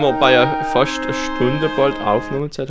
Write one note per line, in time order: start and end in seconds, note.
0.00 0.79 D#4
0.00 2.38 D#4
0.00 0.79 A#4
0.00 0.79 G5
0.79 1.59 C4
0.79 2.40 C5
0.79 2.37 G#5
1.61 2.40 G#3